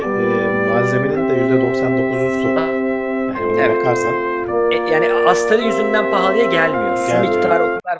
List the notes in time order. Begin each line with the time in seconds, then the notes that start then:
0.00 G3 B3 G4 D5
1.13 C4 E5
3.34 A3 F4 C5
4.47 A#3 D5
5.58 C4 G4 E5
6.69 F4 F5
7.25 A3